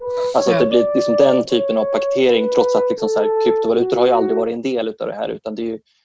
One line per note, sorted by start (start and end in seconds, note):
0.00 0.34 B4
0.34 0.71 C#5
0.71 1.46 D5
1.48 2.23 C#5
2.25 2.97 B4
2.97 3.71 A4
3.71 4.46 F#4